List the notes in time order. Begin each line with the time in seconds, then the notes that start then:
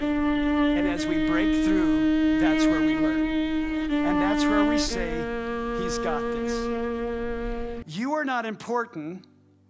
0.00 D4
0.96 D#4
3.89 D4
4.90 A#3